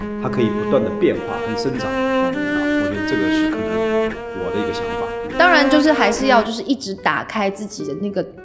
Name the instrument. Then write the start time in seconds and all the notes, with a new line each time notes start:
cello
0.00 G#3
1.14 A#3
1.78 C4
2.33 D4
2.94 D#4
3.52 A3
4.12 A#3
5.32 C4
5.85 A#3
6.19 G#3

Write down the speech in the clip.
它可以不断的变化跟生长懂了。啊。我觉得这个是可能我的一个想法。当然，就是还是要就是一直打开自己的那个